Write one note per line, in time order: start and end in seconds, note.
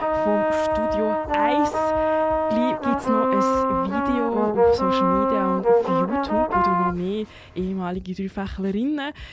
0.00 1.28 D#4
1.28 1.71 D4
1.73 2.80 D#4
2.80 3.02 C#4
3.03 3.89 C4
3.89 4.32 C#4
4.33 4.54 G#3
4.54 4.76 A#3
4.76 5.62 C4
5.62 5.84 A#3
5.86 6.08 C4
6.08 6.28 C#4
6.28 6.49 D#4
6.51 6.94 F4